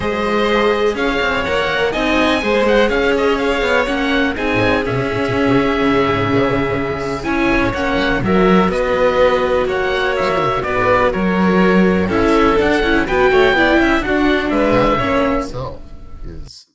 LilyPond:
<<
  \new Staff \with { instrumentName = "oboe" } { \time 4/4 \tempo 4 = 124 dis''2 f''4 fis''4 | gis''4. fis''8 f''8 dis''8 f''4 | fis''4 gis''4 e''2~ | e''2. gis''4 |
fis''4 e''4 dis''2 | fis''4 e''4 d''4 cis''4~ | cis''4 e''4 fis''4 g''4~ | g''4 fis''4 e''2 | }
  \new Staff \with { instrumentName = "violin" } { \time 4/4 c''2 cis''2 | dis''4 c''4 cis''2~ | cis''4 gis'2.~ | gis'2. cis''4~ |
cis''4 ais'4 b'2 | cis''2 b'4 ais'4~ | ais'4 a'2 b'8 cis''8 | d''8 e''8 fis'4 b'4 cis''4 | }
  \new Staff \with { instrumentName = "viola" } { \time 4/4 gis'2. ais'4 | dis'4 gis'2. | cis'4 dis'4 cis'2~ | cis'2. e'4 |
cis'4 fis'2.~ | fis'1~ | fis'4 e'4 d'8 e'8 fis'4 | e'4 d'2 cis'4 | }
  \new Staff \with { instrumentName = "cello" } { \time 4/4 gis2 cis'8 c'8 ais4 | c'4 gis4 cis'4. b8 | ais4 c'4 cis'2 | cis2. cis'4 |
ais4 fis4 b2 | ais2 b4 fis4~ | fis4 cis'4 d'8 cis'8 b8 a8 | b8 cis'8 d'4 gis4 ais4 | }
>>